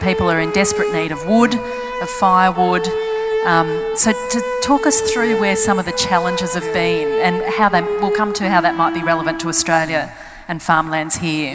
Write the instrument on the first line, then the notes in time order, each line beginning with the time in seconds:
violin
0.00 A4
0.36 G#4
1.11 B4
2.53 A4
4.02 B4
4.74 A4
5.86 B4
6.59 A4
7.68 G#4
8.41 E4